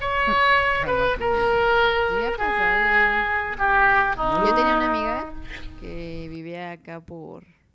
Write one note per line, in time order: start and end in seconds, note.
0.00 0.86 C#5
0.86 1.16 B4
1.20 2.38 A#4
2.38 3.57 G#4
3.58 4.16 G4
4.16 5.35 D#4